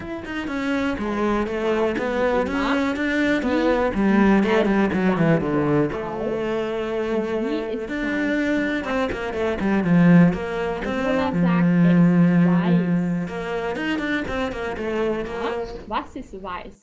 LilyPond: \new Staff \with { instrumentName = "cello" } { \time 4/4 \tempo 4 = 122 e'8 dis'8 cis'4 gis4 a4 | b4 cis'4 d'4 b4 | g4 a8 g8 fis8 e8 d4 | a1 |
d'2 c'8 ais8 a8 g8 | f4 ais4 c'4 f4~ | f2. ais4 | dis'8 d'8 c'8 ais8 a4 ais4 | }